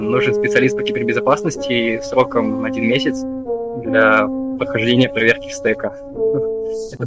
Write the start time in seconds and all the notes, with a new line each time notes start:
0.00 G#3
1.56 C#4
2.31 C4
3.45 A#3
3.85 C4
4.59 C#4
6.15 A3